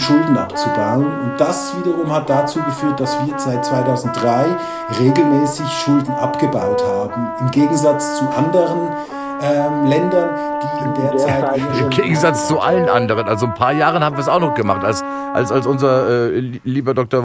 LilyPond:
\new Staff \with { instrumentName = "trombone" } { \time 4/4 \tempo 4 = 119 e'4 d'4 cis'2~ | cis'8 d'8 e'8 cis'8 d'8 cis'8 d'4 | e'2 d'4 e'4 | d'4 b4 e'4 d'4~ |
d'2 cis'4 d'4~ | d'2. e'4 | d'4 b4 e'4 fis'4 | e'8 d'8 cis'2. | }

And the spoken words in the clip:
Schulden abzubauen. Und das wiederum hat dazu geführt, dass wir seit 2003 regelmäßig Schulden abgebaut haben. Im Gegensatz zu anderen ähm, Ländern, die in der, der Zeit. Zeit Im Gegensatz zu allen anderen. Also ein paar Jahren haben wir es auch noch gemacht. Als, als, als unser äh, lieber Dr.